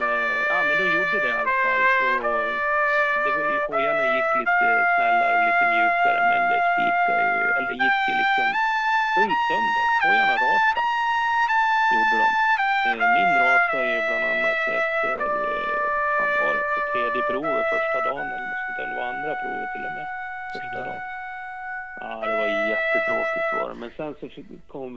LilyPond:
\new Staff \with { instrumentName = "trumpet" } { \time 4/4 \tempo 4 = 81 d''2 c''4 d''4~ | d''4 e''4 f''2~ | f''2~ f''8 g''4 a''8~ | a''8 ais''4 g''8 a''8 ais''4 a''8~ |
a''4 g''8 f''4 e''4.~ | e''8 d''2. e''8~ | e''8 fis''2.~ fis''8~ | fis''2 e''2 | }